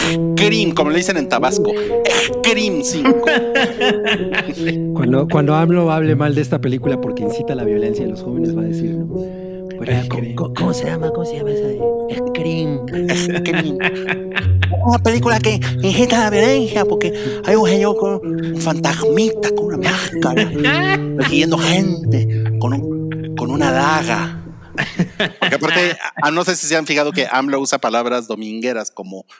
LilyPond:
\new Staff \with { instrumentName = "tuba" } { \time 4/4 \tempo 4 = 79 e4 fis4 gis8 ais8 b4 | ais4 gis8 fis8 e4 fis4 | b,4 b8 ais8 gis8 fis8 e4 | fis4 b,4 b8 ais8 gis8 ais8 |
b4 f4 fis4 fis,4 | b,4 b8 a8 gis4 a4 | e4 a8 gis8 fis8 e8 d4 | e4 a,4 dis4 e4 | }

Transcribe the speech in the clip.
Scream, como le dicen en Tabasco. Scream 5. Cuando, cuando AMLO hable mal de esta película porque incita a la violencia de los jóvenes, va a decir, ¿no? Pero. ¿cómo, cómo se llama? ¿Cómo se llama esa de Scream? Scream. Una película que incita a la violencia porque hay un señor con un fantasmita, con una máscara, persiguiendo gente, con, un- con una daga. Porque aparte, ah, no sé si se han fijado que AMLO usa palabras domingueras como,